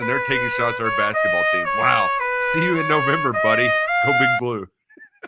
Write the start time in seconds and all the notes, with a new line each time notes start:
0.00 B4
0.83 C#5
1.13 D#5
1.65 C#5
2.19 B4
2.74 C#5
3.33 D#5
3.87 F5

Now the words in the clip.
and they're taking shots at our basketball team. Wow. See you in November, buddy. Go Big Blue."